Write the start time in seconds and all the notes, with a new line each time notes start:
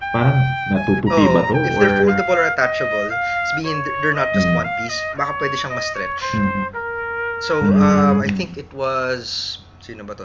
0.00 G5
0.75 G#5
1.06 A#5
1.54 G5
2.07 F5
2.59 D#5
3.09 F5
3.63 C#5
4.14 D#5
4.64 F5
4.89 D#5
5.17 C#5
5.69 D#5
5.94 C#5
6.20 C5
6.73 A#4
7.74 G#4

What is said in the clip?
Parang natutupi ba to? Oh, if they're Or- foldable or attachable, it's being they're not just Mm. one piece, baka pwede siyang ma-stretch. Mhm. So, um, I Mm. think it was, sino ba to?